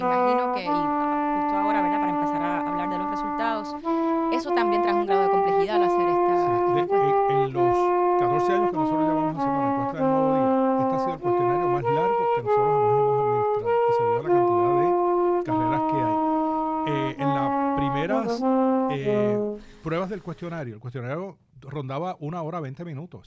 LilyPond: \new Staff \with { instrumentName = "saxophone" } { \time 4/4 \tempo 4 = 98 b4 d'2.~ | d'2~ d'16 e'4 f'8.~ | f'16 g'4 f'2 g'8.~ | g'16 f'2 dis'4 cis'8.~ |
cis'16 c'2 f'4 ais'8.~ | ais'16 gis'2 ais'4 f'8.~ | f'4~ f'16 dis'2~ dis'8. | cis'4. c'16 ais16 c'4 gis4 | }